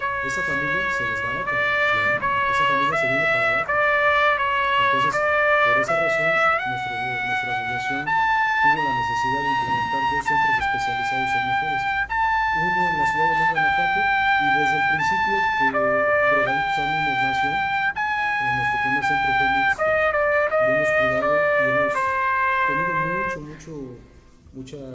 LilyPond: \new Staff \with { instrumentName = "trumpet" } { \time 4/4 \tempo 4 = 82 cis''2 d''4 cis''4 | e''4 d''4 cis''4 d''4 | e''4 fis''2 a''4 | ais''2 a''8 g''4.~ |
g''8 a''2 g''4.~ | g''8 a''4 d''4 g''4.~ | g''8 gis''4. g''4 dis''8 d''8 | dis''4 d''4 c''2 | }